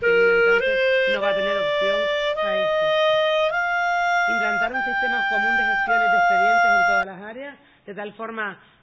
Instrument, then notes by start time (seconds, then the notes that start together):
clarinet
0.02 A#4
0.59 C5
1.20 D5
2.35 D#5
3.50 F5
4.72 G5
5.87 F5